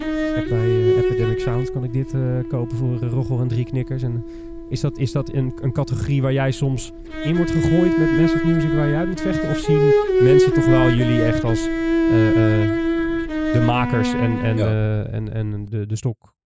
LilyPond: \new Staff \with { instrumentName = "viola" } { \time 4/4 \tempo 4 = 131 dis'4 fis'2. | e'1~ | e'1~ | e'2.~ e'8 dis'8 |
e'1 | dis'4 gis'4 fis'4 e'4 | dis'4 e'2.~ | e'4 dis'4 b2 | }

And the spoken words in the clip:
ik heb bij eh, Epidemic Sounds kan ik dit eh, kopen voor uh, Roggel en drie knikkers. En is dat, is dat een, een categorie waar jij soms in wordt gegooid met massive music waar je uit moet vechten? Of zien mensen toch wel jullie echt als de makers en, en, Ja. en, en de, de stok?